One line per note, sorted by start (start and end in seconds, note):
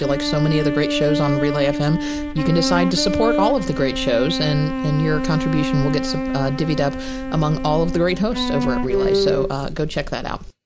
0.00 2.35 D4
2.35 2.94 C4
2.95 3.54 D4
3.55 8.30 C4
8.32 8.88 B3
8.88 9.48 G3